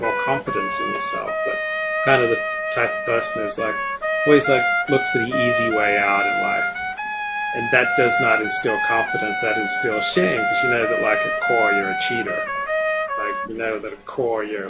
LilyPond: \new Staff \with { instrumentName = "trumpet" } { \time 4/4 \tempo 4 = 142 b'4 cis''2 dis''4~ | dis''1~ | dis''8 cis''4 dis''4 f''4 fis''8~ | fis''8 dis''4 f''2~ f''8 |
fis''8 gis''2 f''4. | fis''8 gis''4 fis''2 f''8 | dis''8 f''4 dis''4. f''4 | fis''4 dis''8 cis''8 dis''4 cis''4 | }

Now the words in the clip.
more confidence in yourself. But kind of the type of person who's like always like look for the easy way out in life and that does not instill confidence that instills shame because you know that like a core you're a cheater. Like you know that a core you're